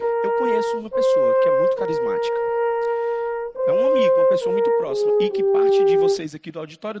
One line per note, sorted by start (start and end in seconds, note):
0.00 0.85 A#4
0.91 1.76 C5
1.76 3.53 A#4
3.55 4.41 C5
4.41 4.85 A#4
4.86 5.29 G#4
5.29 6.18 G4